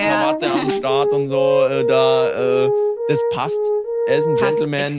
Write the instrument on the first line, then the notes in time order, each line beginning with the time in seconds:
horn
0.00 D#4
0.40 F4
0.63 G4
0.85 G#4
1.30 C5
1.71 A#4
2.35 G#4
2.96 A#4
3.42 G#4
3.84 A#4